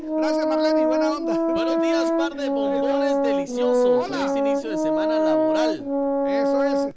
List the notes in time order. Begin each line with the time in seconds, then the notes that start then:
0.00 D#4
1.15 E4
2.32 C#4
3.47 B3
4.07 C#4
4.62 D#4
5.77 C#4